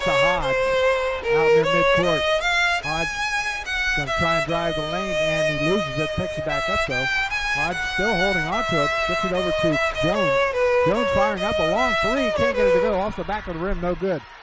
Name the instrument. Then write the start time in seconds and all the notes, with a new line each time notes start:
violin
0.00 C#5
0.41 C5
1.23 A#4
1.63 C#5
2.03 D#5
2.40 F5
2.83 G#5
3.65 F#5
4.06 E5
4.48 D#5
6.48 E5
6.89 G5
7.30 G#5
7.71 F#5
8.51 E5
9.34 D#5
9.72 E5
9.94 D#5
10.14 C#5
10.53 B4
10.94 C#5
11.37 D#5
11.76 E5
12.16 D#5
12.36 C#5
12.54 B4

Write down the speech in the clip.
to Hodge. Out near midcourt. Hodge going to try and drive the lane and he loses it. Picks it back up though. Hodge still holding on to it. Gets it over to Jones. Jones firing up a long three. Can't get it to go. Off the back of the rim. No good.